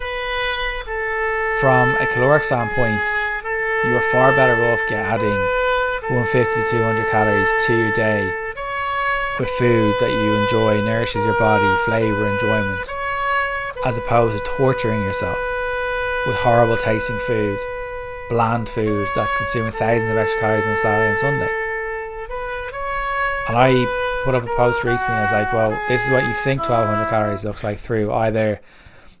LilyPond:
\new Staff \with { instrumentName = "oboe" } { \time 4/4 \tempo 4 = 70 b'4 a'2 gis'4 | a'2 b'4 a'4~ | a'2 cis''4 b'4~ | b'4 ais'4 b'4 cis''4 |
b'1~ | b'2 cis''4 a'4~ | a'2 b'8 cis''4 b'8~ | b'8 ais'8 fis'4 gis'4 e'4 | }